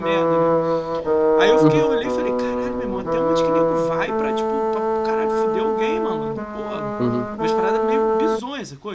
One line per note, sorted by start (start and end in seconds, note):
0.00 1.01 E3
1.04 2.02 D#3
2.02 3.03 B2
3.04 4.05 E3
4.06 6.35 A3
6.35 7.37 G#3
7.37 8.39 A3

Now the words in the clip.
merda, né? Aí eu fiquei, uhum. olhei e falei, caralho, meu irmão, até onde que nego vai pra, tipo, pra, caralho, fuder alguém, malandro? Porra, uhum. umas paradas meio bizonhas, sacou?